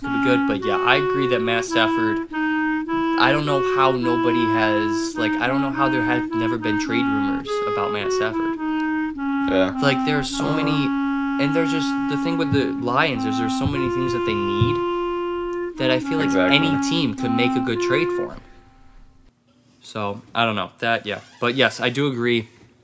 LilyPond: \new Staff \with { instrumentName = "clarinet" } { \time 4/4 \tempo 4 = 105 cis'4 fis'2 e'4 | dis'4 e'4 fis'4 e'4~ | e'4 dis'8 cis'8 dis'4 e'8 dis'8 | cis'4 gis'4 fis'8 e'8 dis'4 |
cis'4 c'4 cis'2~ | cis'2. c'4 | f'2.~ f'8 dis'8 | cis'2 c'4 f'4 | }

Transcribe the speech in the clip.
could be good. But yeah, I agree that Matt Stafford. I don't know how nobody has like I don't know how there have never been trade rumors about Matt Stafford. Yeah. Like there are so Uh. many, and there's just the thing with the Lions is there's so many things that they need that I feel like any team could make a good trade for him. So I don't know that yeah, but yes, I do agree.